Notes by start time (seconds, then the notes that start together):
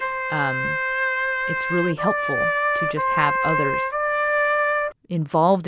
0.00 C5
1.97 D5
2.96 C5
3.91 D5